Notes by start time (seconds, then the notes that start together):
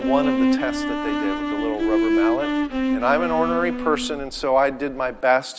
0.00 C4
0.58 D4
1.79 E4
2.39 D4
2.69 C4
2.99 B3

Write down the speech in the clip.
one of the tests that they did with the little rubber mallet. And I'm an ornery person, and so I did my best